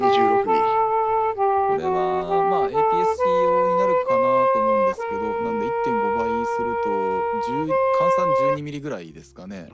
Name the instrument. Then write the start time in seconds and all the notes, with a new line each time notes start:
saxophone
0.00 G4
0.44 A4
1.34 G4
1.79 F#4
2.25 G4
2.71 A4
3.17 B4
4.05 C5
4.97 A#4
7.67 C5